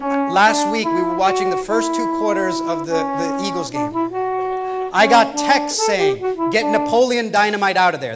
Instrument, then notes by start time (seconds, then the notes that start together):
saxophone
0.00 C#4
0.44 D4
0.81 E4
1.23 F#4
1.66 E4
2.86 C#4
3.71 D4
3.91 E4
4.09 F#4
4.96 C#4
5.33 D4
5.77 A4
5.95 G4
6.18 F#4
6.34 E4
6.58 D4